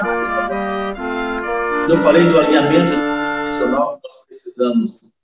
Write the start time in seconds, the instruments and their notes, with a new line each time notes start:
0.00 clarinet A#3, bassoon A#3, trumpet F4, oboe D5
0.27 bassoon G#3
0.49 bassoon G3, trumpet G4, oboe D#5
0.94 bassoon A3, clarinet C4, trumpet F4, oboe F5
1.42 clarinet A#3, bassoon A#3, oboe D5
1.69 clarinet D4
1.90 bassoon G3, trumpet A#4, oboe E5
2.36 bassoon A3, clarinet C#4, trumpet A4
2.62 oboe F5
2.86 bassoon D3, clarinet D4